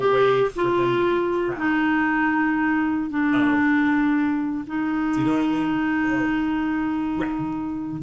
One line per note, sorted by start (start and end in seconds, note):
0.00 0.50 G4
0.55 1.56 F4
1.56 3.09 D#4
3.09 4.65 D4
4.66 8.02 D#4